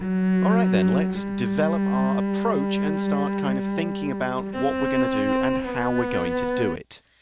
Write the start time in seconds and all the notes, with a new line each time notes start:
0.00 F#3
1.15 G3
4.53 C4
5.63 B3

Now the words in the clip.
all right, then, let's develop our approach and start kind of thinking about what we're going to do and how we're going to do it.